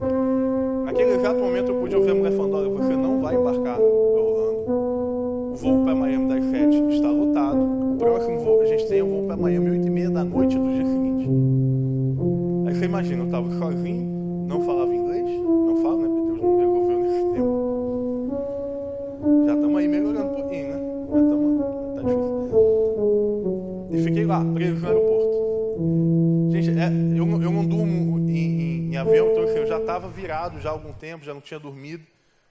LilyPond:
\new Staff \with { instrumentName = "tuba" } { \time 4/4 \tempo 4 = 64 c'4 b4 g4 c'8 b8 | a4 b4 c'4 d'4 | c'8 ais8 a8 g8 f4 c'4 | c4 f2~ f8 f'8~ |
f'8 e'4 f'4 b4 cis'8~ | cis'8 d'4 cis'4 d'8 cis'8 b8 | a8 gis8 fis8 e4 a4 e8~ | e2. a4 | }